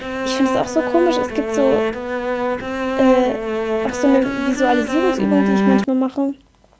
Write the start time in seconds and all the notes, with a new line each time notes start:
0.00 C4
0.64 B3
1.29 A3
1.93 B3
2.60 C4
3.24 A3
3.90 B3
4.22 C#4
4.55 D4
4.87 C4
5.18 G3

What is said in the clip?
ich finde es auch so komisch, es gibt so äh, auch so eine Visualisierungsübung, die ich manchmal mache.